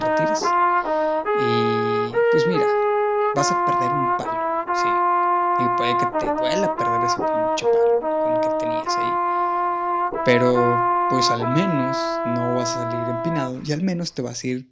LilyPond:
\new Staff \with { instrumentName = "trombone" } { \time 4/4 \tempo 4 = 142 dis'4 f'4 dis'4 gis'4~ | gis'4 ais'4 gis'2 | f'2 e'4 f'4~ | f'2~ f'8 dis'16 d'16 dis'4 |
f'4 dis'4 ais4 dis'4~ | dis'4 f'2. | e'4 f'2 e'4~ | e'1 | }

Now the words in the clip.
retires. Y pues mira, vas a perder un palo, sí. Y puede que te duela perder ese pinche palo con el que tenías ahí. Pero pues al menos no vas a salir empinado y al menos te vas a ir